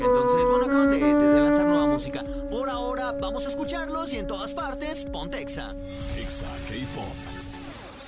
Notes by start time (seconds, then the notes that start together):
0.00 B3
0.64 C#4
0.98 D4
1.99 C#4